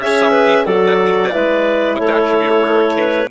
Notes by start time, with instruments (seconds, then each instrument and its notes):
0.01 bassoon C#4, horn G#4, clarinet C#5 E5
0.31 clarinet B4
0.64 bassoon F#3, horn F#4, clarinet A4 D5
1.30 bassoon G#3, horn E4, clarinet B4
1.98 bassoon A3, clarinet A4 C#5
2.97 clarinet B4